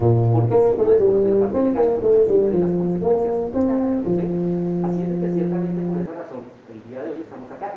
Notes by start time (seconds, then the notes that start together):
0.00 A#2
0.50 A#3
0.78 A3
0.99 G3
1.53 C4
1.75 A#3
2.02 A3
2.28 G3
2.52 F3
3.01 A#3
3.53 C4
4.05 F3